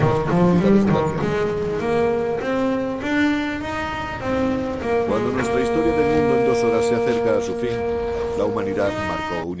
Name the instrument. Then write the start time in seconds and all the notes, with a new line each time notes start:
double bass
0.00 D#3
0.30 F3
0.59 G3
0.89 D#3
1.21 G#3
1.80 A#3
2.40 C4
3.02 D4
3.61 D#4
4.20 C4
4.81 A#3
5.09 G#3
5.40 A#3
8.86 D#4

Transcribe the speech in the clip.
en las profundidades de la Tierra. Cuando nuestra historia del mundo en dos horas se acerca a su fin, la humanidad marcó un